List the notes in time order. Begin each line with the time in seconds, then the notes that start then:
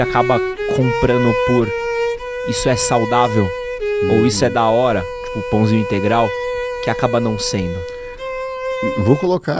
0.01 F#4
0.57 G#4
0.81 A#4
1.07 B4
1.62 A#4
2.18 B4
3.79 G#4
4.35 B4
8.17 C5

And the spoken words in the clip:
acaba comprando por isso é saudável? Ou isso é da hora? Tipo, pãozinho integral, que acaba não sendo. Vou colocar